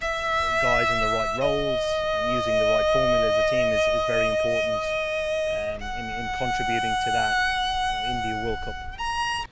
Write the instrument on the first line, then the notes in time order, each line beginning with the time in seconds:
violin
0.01 E5
1.40 D#5
5.80 F#5
8.98 A#5